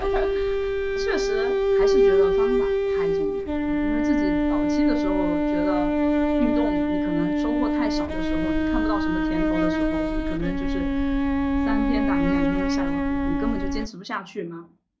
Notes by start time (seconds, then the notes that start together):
0.00 G4
3.46 D4
8.09 D#4
10.40 C#4